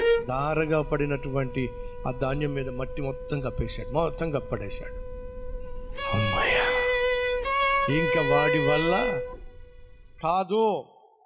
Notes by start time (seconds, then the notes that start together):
0.00 A#4
0.22 B4
5.97 C#5
6.47 B4
7.44 C#5
7.89 B4